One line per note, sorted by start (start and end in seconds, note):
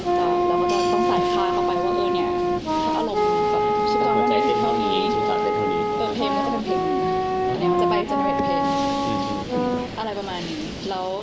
0.00 2.60 F4
2.62 3.09 D#4
3.10 6.14 G#4
6.14 6.61 C#4
6.62 7.57 F#4
7.57 8.03 F4
8.03 9.45 C#4
9.45 9.92 B3